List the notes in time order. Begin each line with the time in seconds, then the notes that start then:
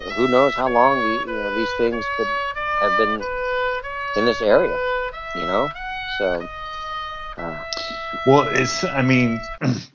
0.00 E5
0.65 C#5
1.26 B4
1.91 C#5
2.54 D5
3.19 B4
3.82 C#5
4.48 B4
5.12 E5
5.74 F#5
6.39 D#5
7.37 E5